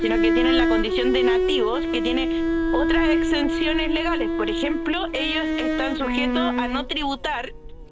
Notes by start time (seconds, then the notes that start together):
0.00 E4
0.86 F#4
1.72 E4
5.13 D#4
6.01 B3